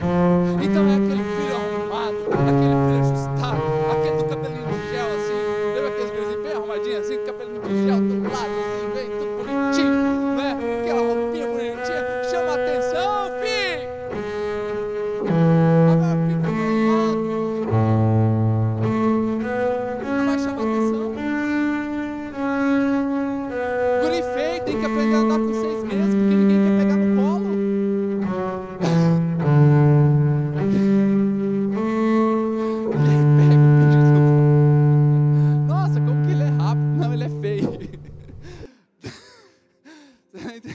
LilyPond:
\new Staff \with { instrumentName = "double bass" } { \time 4/4 \tempo 4 = 51 f8 g8 gis4 cis4 dis4 | gis2~ gis8 g8 gis4 | cis'4 ais4 b2 | gis4 e4 a4 a,4 |
a8 b8 cis'8 a8 d'4 cis'4 | b4 a4 g2 | fis8 e8 d4 g4 a4 | d1 | }